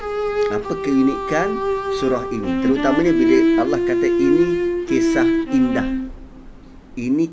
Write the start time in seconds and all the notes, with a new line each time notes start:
0.00 G#4
0.64 G4
2.43 C4
2.75 D4
3.04 E4
3.65 F4
4.88 E4
5.46 C4